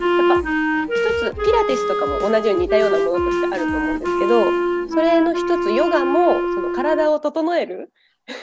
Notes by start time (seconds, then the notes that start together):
0.00 F4
0.42 D#4
0.87 A#4
1.36 G#4
2.66 G4
3.10 F4
3.54 D#4
4.01 F4
4.87 E4
5.31 F4